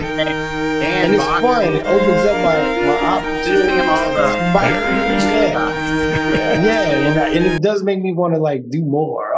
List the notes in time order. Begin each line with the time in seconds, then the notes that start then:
0.00 D#3 D#4 A#4 G5
1.63 G4
1.83 G#3 C5 F5
2.27 A#3 D4 A#4
2.53 C4 D#4
2.75 D4 F4
3.00 A#3 D4
3.22 D#4 G5
3.48 D4
3.68 C4 C5
3.92 A#3
4.15 G#3 F5
4.39 F3
4.58 A#3 D4 A#4
4.84 G#3 C4
5.07 G3 D4
5.31 A#3
5.51 D#3 D#4 G5
6.69 D#4
7.37 F4 G#5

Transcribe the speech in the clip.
MMA and, and it's boxing. fun. It opens up my my opportunities. All the- There it is. Yeah. Yeah. Yeah, and and it does make me want to like do more.